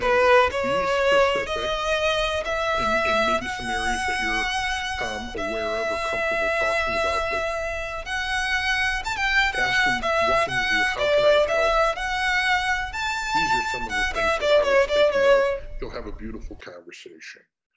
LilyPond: \new Staff \with { instrumentName = "violin" } { \time 4/4 \tempo 4 = 123 b'4 cis''2 dis''4~ | dis''4 e''2 fis''4~ | fis''2. e''4~ | e''1~ |
e''8 fis''2 a''16 g''8. fis''8~ | fis''8 e''4 fis''4 d''4 e''8~ | e''8 fis''2 a''4.~ | a''8 fis''8 e''8 d''8 cis''8 d''8 cis''4 | }